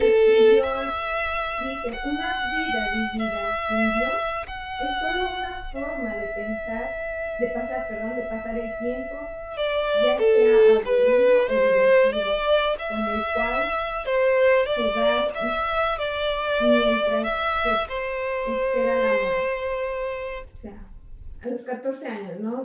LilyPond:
\new Staff \with { instrumentName = "violin" } { \time 4/4 \tempo 4 = 94 a'4 e''2 fis''4~ | fis''4 e''2 fis''4~ | fis''4 e''2.~ | e''2. d''4 |
a'4 b'4 c''4 d''4 | e''2 c''4 d''4 | e''4 d''2 e''4 | c''1 | }